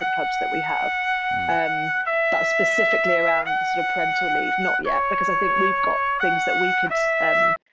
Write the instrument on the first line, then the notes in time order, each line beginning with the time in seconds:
trumpet
0.00 F#5
2.06 E5
3.45 F#5
4.84 C#5
6.19 F#5
6.89 E5